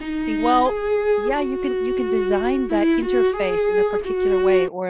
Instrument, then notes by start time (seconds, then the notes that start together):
viola
0.00 D#4
0.65 G#4
1.35 F#4
2.69 E4
3.01 F#4
3.33 G#4
4.04 F#4